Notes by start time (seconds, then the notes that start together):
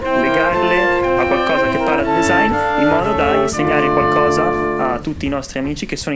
0.00 C4 E4 C5 G5
0.26 A#3
0.49 A3 F4 A5
0.77 A#3
1.02 C4 G5
1.28 D5
1.51 E4 C5
1.77 A#4
1.99 C#4 A4 A5
2.50 D4 F5
3.00 A3 C#4 E5
3.26 G4
3.52 D3 A3 F4 D5